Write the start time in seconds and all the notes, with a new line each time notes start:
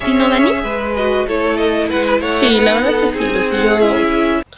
0.00 C#4 G#4 C#5 E5
0.63 G#3 B4
0.95 F#4 D#5
1.27 A3 E4 A4 C#5
1.57 D#5
1.89 G#3 B4 F#5
2.05 B4
2.20 A3 C#5 F#5
2.51 B3 D#4 B4
2.85 A4
3.12 C4 G#4 G#5
3.50 F#5
3.80 C#4 E4 E5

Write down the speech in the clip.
ti, ¿no, Dani? Sí, la verdad que sí, Lucy. Yo